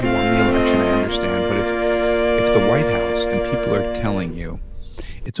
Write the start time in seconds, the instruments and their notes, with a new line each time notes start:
0.00 cello A3, viola C4, violin F4 F5
0.52 violin D#5
1.06 cello A#3, viola A#3, violin D5